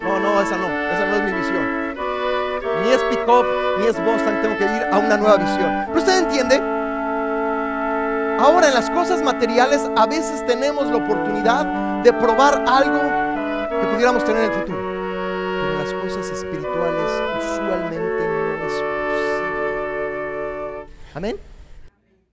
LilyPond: <<
  \new Staff \with { instrumentName = "flute" } { \time 4/4 \tempo 4 = 92 cis''4 fis''4 e''4 d''4 | e''4 d''4 e''4 fis''4 | g''4 e''2.~ | e''1~ |
e''8 fis''2 e''4 fis''8~ | fis''8 e''4 d''4 cis''4.~ | cis''4. d''4 e''4 cis''8~ | cis''8 d''2.~ d''8 | }
  \new Staff \with { instrumentName = "oboe" } { \time 4/4 a'2. b'4 | cis''4 b'4 a'2 | b'4 a'2.~ | a'1~ |
a'2~ a'8 g'4 fis'8~ | fis'8 b'8 cis''8 fis'8 gis'8 ais'4.~ | ais'4. b'2 a'8~ | a'1 | }
  \new Staff \with { instrumentName = "clarinet" } { \time 4/4 e'4 d'4 e'4 fis'4 | g'4 fis'4 e'4 d'8 cis'8 | d'4 cis'2.~ | cis'1~ |
cis'8 d'2~ d'8 cis'8 d'8~ | d'4 cis'8 d'8 e'8 fis'4.~ | fis'2~ fis'8 e'4 fis'8 | g'8 fis'2.~ fis'8 | }
  \new Staff \with { instrumentName = "bassoon" } { \time 4/4 a4 d'4 cis'4 b4 | ais4 b4 cis'4 d'4 | g4 a2.~ | a1~ |
a8 d8 e8 fis8 g8 a4 d8~ | d8 gis8 ais8 b4 fis4.~ | fis4. b8 a8 gis4 a8~ | a8 d2.~ d8 | }
>>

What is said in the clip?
No, no, esa no. Esa no es mi visión. Ni es pick-up, ni es Mustang. Tengo que ir a una nueva visión. Pero usted entiende Ahora, en las cosas materiales a veces tenemos la oportunidad de probar algo que pudiéramos tener en el futuro. Pero en las cosas espirituales usualmente no es posible. Amén.